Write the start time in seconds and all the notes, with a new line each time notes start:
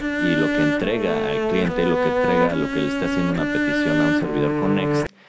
0.00 D4
0.81 A3
1.67 B3
2.50 C#4
3.38 D4
4.21 D3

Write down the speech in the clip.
y lo que entrega al cliente, lo que entrega, lo que le está haciendo una petición a un servidor con Next,